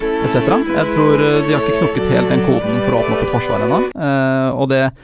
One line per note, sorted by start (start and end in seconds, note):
0.00 0.65 A3
0.00 0.63 C#4
0.00 1.32 E4
0.00 0.62 A4
0.65 1.28 G#3
0.65 1.95 E4
0.65 1.31 B4
1.28 1.93 A3
1.28 2.60 A4
1.28 1.95 C#5
1.94 2.59 F#3
1.94 2.60 F#4
1.94 3.91 D5
2.60 2.93 G3
2.60 3.57 G4
2.60 3.90 B4
2.93 3.26 A3
3.26 3.91 B3
3.57 3.90 F#4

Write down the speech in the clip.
etc. Jeg tror eh, de har ikke knukket helt den koden for å åpne opp et forsvar ennå. Eh, og det